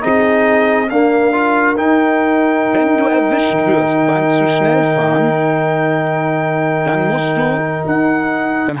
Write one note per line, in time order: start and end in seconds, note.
0.00 0.89 C4
0.00 0.87 D#4
0.00 0.88 G#4
0.00 0.89 D#5
0.89 1.32 A#3
0.89 1.76 D4
0.89 8.69 A#4
0.89 1.76 F5
1.32 1.76 F4
1.76 3.50 D#4
1.76 8.69 D#4
1.76 7.86 G5
3.50 7.84 D#3
7.86 8.69 D#4
7.86 8.69 F#5